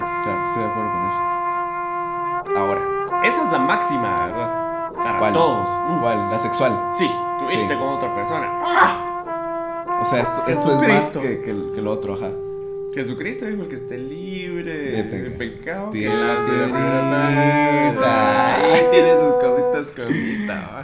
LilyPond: \new Staff \with { instrumentName = "trombone" } { \time 4/4 \tempo 4 = 97 f'1 | g'4 f'2 e'4 | f'1~ | f'2. e'4 |
f'8 e'8 d'4 g'2~ | g'1~ | g'2 gis'4 e'4 | d'4 c'4 b2 | }